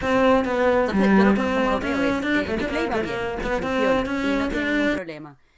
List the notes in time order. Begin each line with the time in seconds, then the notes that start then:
0.01 C4
0.44 B3
0.92 G3
1.36 C4
1.81 C#4
2.22 D4
2.47 A3
2.60 D4
2.68 A#3
2.92 A3
3.04 A#3
3.43 B3
3.62 C4
4.05 C#4
4.53 D4